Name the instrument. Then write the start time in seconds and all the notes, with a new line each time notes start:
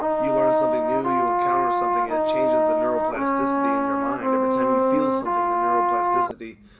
trombone
0.00 D#4
1.03 F4
2.09 D#4
3.15 C#4
4.20 C4
5.24 F4